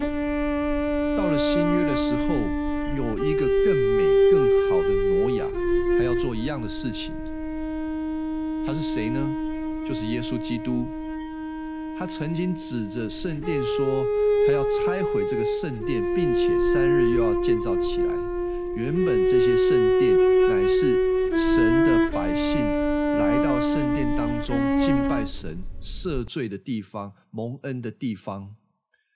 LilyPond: \new Staff \with { instrumentName = "viola" } { \time 4/4 \tempo 4 = 76 d'1 | g'2. f'4 | dis'1~ | dis'1~ |
dis'4 gis'2. | f'1 | fis'2. e'4 | d'2. cis'4 | }